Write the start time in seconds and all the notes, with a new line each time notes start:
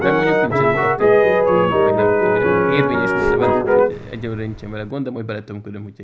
0.00 F#3 C#4 A#4 F#5
0.26 D#4
0.50 C#3 E4 G#4 E5
0.73 F#4 A#4
0.98 G#3 G#4 B4 D#5
1.23 F#3
1.45 F3 C#5
1.70 G3 D#4 A#4
1.95 G#3 G#4 B4
2.19 F#3
2.41 F3 C#4
2.68 C#3
2.92 F#3 F#4 A#4
3.19 G#3
3.39 B3 D#4 G#4
3.64 G#3 B3 A#4
3.78 B4